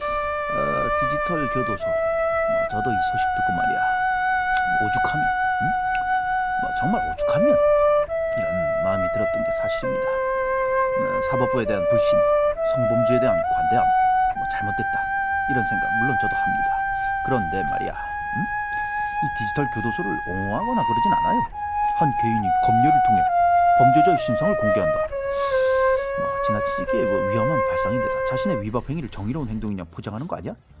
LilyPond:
\new Staff \with { instrumentName = "flute" } { \time 4/4 \tempo 4 = 67 d''2 e''4 fis''4~ | fis''1 | d''4 e''2 c''4~ | c''4 d''4 e''4 fis''4 |
g''1 | gis''2. ais''4 | gis''4 fis''4 f''4 dis''4 | cis''8 c''8 cis''4 c''2 | }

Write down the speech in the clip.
어, 디지털 교도소. 뭐 저도 이 소식 듣고 말이야. 오죽하면, 음? 뭐 정말 오죽하면 이런 마음이 들었던 게 사실입니다. 뭐 사법부에 대한 불신, 성범죄에 대한 관대함, 뭐 잘못됐다 이런 생각 물론 저도 합니다. 그런데 말이야, 음? 이 디지털 교도소를 옹호하거나 그러진 않아요. 한 개인이 검열을 통해 범죄자의 신상을 공개한다. 뭐 지나치게 뭐 위험한 발상인데다 자신의 위법 행위를 정의로운 행동이냐 포장하는 거 아니야?